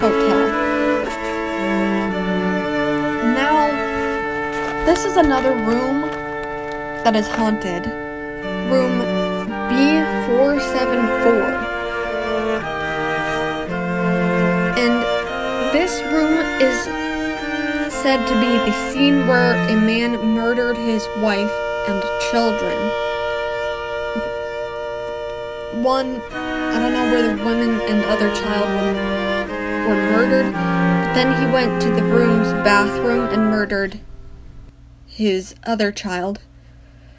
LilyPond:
<<
  \new Staff \with { instrumentName = "violin" } { \time 4/4 \tempo 4 = 57 a'8 b'8 cis''4 d''4 e''4 | fis''1 | d''4 ais'4 c''4 d''4 | dis''4 c''4 d''8 dis''8 f''4 |
g''4 f''4 dis''4 d''4~ | d''1~ | d''4 dis''4 d''4 dis''8 d''8 | c''4 ais'4 gis'4 g'4 | }
  \new Staff \with { instrumentName = "oboe" } { \time 4/4 e'4 a'2.~ | a'1~ | a'4 g'4 f'2 | g'4 f'2 ais'4~ |
ais'4 c''4 a'4 ais'4~ | ais'1~ | ais'4 fis'8 gis'8 ais'2 | gis'4 g'4. f'4 e'8 | }
  \new Staff \with { instrumentName = "cello" } { \time 4/4 cis'8 d'8 e'4 d'4. cis'8 | d'1~ | d'2 c'4 ais8 a8 | ais4 a4 ais4. f'8 |
dis'8 d'8 c'4 f'2~ | f'1~ | f'4 dis'4 f'4 g'8 f'8 | dis'4 cis'8 c'2~ c'8 | }
  \new Staff \with { instrumentName = "cello" } { \time 4/4 a4. g8 fis8 d8 a4 | d1 | fis4 g4 a4 ais4 | dis4 f4 ais8 c'8 d'4 |
dis'4 a4 f4 ais4~ | ais1~ | ais4 b4 ais8 gis8 g4 | gis8 g8 f8 e8 f4 c4 | }
>>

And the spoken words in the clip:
hotel. Now, this is another room that is haunted. Room B474. And this room is said to be the scene where a man murdered his wife and children. One, I don't know where the woman and other child were were murdered, but then he went to the room's bathroom and murdered his other child,